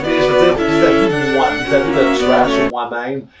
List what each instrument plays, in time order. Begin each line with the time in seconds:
0.00 cello B3, viola F#4, violin B4 D5
0.54 cello C#4, viola E4, violin A4 E5
1.09 cello D4, viola D4, violin F#5
1.65 cello A#3, viola C#4, violin F#4
1.92 violin E5
2.18 viola B3, cello B3, violin D5
2.43 cello A3, viola C#4, violin C#5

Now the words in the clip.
Mais je veux dire, vis-à-vis moi, vis-à-vis le trash ou moi-même,